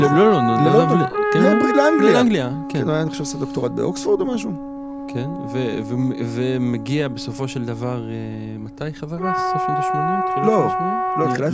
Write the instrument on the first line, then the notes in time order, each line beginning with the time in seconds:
trombone
0.00 F#4
1.14 G#4
2.23 C#4
9.17 F#4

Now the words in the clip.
לא ללונדון. עזב כן, לבר- לאנגליה. לאנגליה, כן. כן, הוא היה, אני חושב, עשה דוקטורט באוקספורד או משהו. כן, ו- ו- ומגיע בסופו של דבר, אה, מתי חזרה? סוף שנות ה-80? תחילת לא, שנות ה-80? לא, תחילת